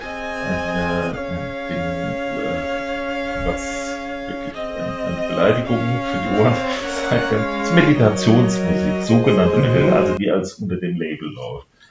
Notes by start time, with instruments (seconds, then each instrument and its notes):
0.00 cello C4, viola G#4, violin D#5 G#5
1.13 cello C#4, violin C#5 F5
4.54 cello C4, violin D#5
5.64 cello C#4, violin C#5 F5
6.23 cello C4
6.79 cello A#3, viola C#4, violin F#5
7.36 cello G#3, violin F5
7.94 cello F#3, viola A#4, violin D#5
9.05 cello G#3, viola G#4, violin C5
9.63 viola F#4